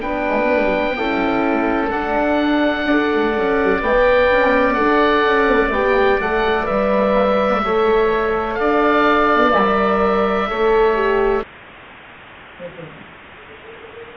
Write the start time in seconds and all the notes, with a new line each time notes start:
0.00 B3 D4 B4 G5
0.96 C#4 E4 A4
1.87 D4 F#5
2.86 A4 D5
3.36 C#4
3.80 B3 B4 G5
4.31 C#4
4.73 D4 A4 F#5
5.25 C#4
5.70 B3 G4 G5
6.20 A3 A4 F#5
6.64 G3 B4 E5
7.63 A3 A4 C#5
8.54 D4 D5 F5
9.51 G3 A#4 E5
10.47 A3 A4 C#5
10.94 G4